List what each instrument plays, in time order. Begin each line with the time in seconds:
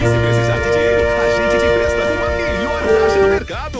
0.00 tuba A#2, cello F4, trumpet A#4, violin D5
0.56 tuba A#3
2.84 tuba A3, cello G4
3.12 tuba G3